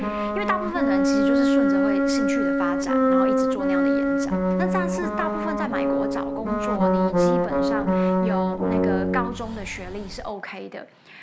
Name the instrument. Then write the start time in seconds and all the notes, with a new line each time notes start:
bassoon
0.00 G#3
0.73 C#4
2.86 C4
3.56 C#4
4.29 F#3
5.00 G#3
5.68 C#3
6.44 G#3
6.78 F#3
7.11 F3
7.48 C#3
7.85 F#3
8.58 F#2